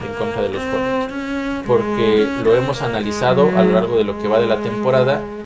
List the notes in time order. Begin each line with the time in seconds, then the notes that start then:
0.00 A#3
0.56 C4
1.09 C#4
1.65 G#3
2.17 C#4
2.48 C4
2.73 A#3
3.01 G#3
3.28 F#3
3.82 G#3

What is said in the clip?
en contra de los Hornets, porque lo hemos analizado a lo largo de lo que va de la temporada